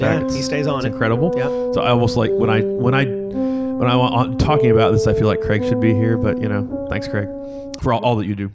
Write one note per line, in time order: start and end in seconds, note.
0.00 1.10 C4
1.13 2.23 B3
2.23 3.33 G3
3.33 4.44 C4
4.47 5.57 A3
5.57 6.68 B3
6.69 7.79 C#4